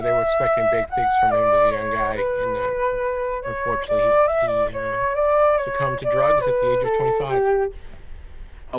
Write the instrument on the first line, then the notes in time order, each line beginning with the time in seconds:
flute
0.00 E5
0.89 F#5
1.30 D5
1.71 C#5
2.15 B4
3.42 C#5
3.88 D5
4.27 E5
4.47 D5
4.73 C#5
5.15 D5
5.57 C#5
6.04 D5
6.41 B4
6.84 A4
7.29 G4